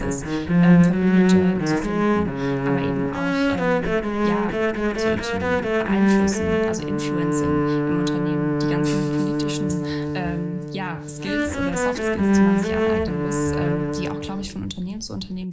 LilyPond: \new Staff \with { instrumentName = "cello" } { \time 4/4 \tempo 4 = 133 cis8 dis8 f4 fis4. dis8 | gis4 cis2 cis'4 | b8 a8 gis4 a8 gis8 a8 ais8 | b8 a8 g4 a4 d4~ |
d1~ | d1~ | d4 d'8 cis'8 b8 a8 g4 | a4 d2. | }